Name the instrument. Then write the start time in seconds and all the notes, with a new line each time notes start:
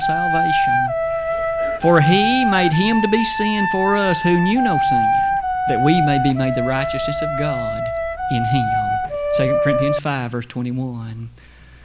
flute
0.00 G5
0.87 E5
1.80 G5
2.71 A5
4.54 G5
5.40 F#5
6.35 E5
8.16 F#5
9.08 D5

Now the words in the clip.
salvation. For he made him to be sin for us who knew no sin, that we may be made the righteousness of God in him. 2 Corinthians 5, verse 21.